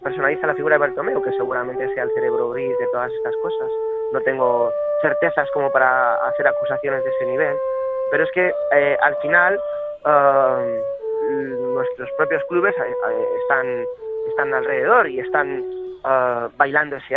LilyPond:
\new Staff \with { instrumentName = "horn" } { \time 4/4 \tempo 4 = 120 fis'2 g'4 fis'8 g'8 | a'4 b'4 a'2~ | a'8. d''2 cis''4 d''16~ | d''4.~ d''16 c''2~ c''16~ |
c''8. d''2.~ d''16 | cis''2 a'4 b'4 | cis''4 b'2. | a'2 fis'2 | }